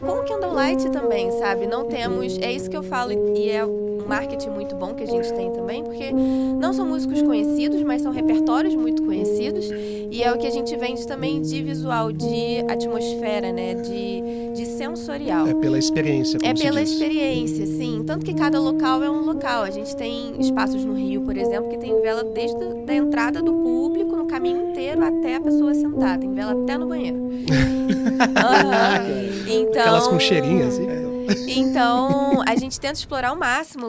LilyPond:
\new Staff \with { instrumentName = "tuba" } { \time 4/4 \tempo 4 = 59 cis'8 c'8 ais4 fis4 gis4 | cis'4 ais4 c'4 d'4 | dis'4 gis4 ais4 dis4 | ais2. dis'4~ |
dis'4 dis4 dis'4 cis'4 | c'4 ais8 a8 ais8 d'8 e'4 | f'8 e'8 d'8 c'8 b4 c'4 | g4 a4 b4 c'4 | }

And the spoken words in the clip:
com o Candlelight também, sabe? Não temos. Uhum. É isso que eu falo e é um marketing muito bom que a gente tem também, porque não são músicos conhecidos, mas são repertórios muito conhecidos. E é o que a gente vende também de visual, de atmosfera, né? De, de sensorial. É pela experiência, como É pela diz. experiência, sim. Tanto que cada local é um local. A gente tem espaços no Rio, por exemplo, que tem vela desde a entrada do público, no caminho inteiro, até a pessoa sentar. Tem vela até no banheiro. uhum. então, Aquelas com cheirinho, assim. É. Então, a gente tenta explorar o máximo